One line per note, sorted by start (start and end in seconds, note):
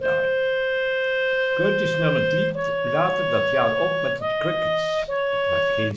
0.00 2.54 C5
2.54 4.19 C#5
4.19 5.04 D#5
5.07 5.91 C#5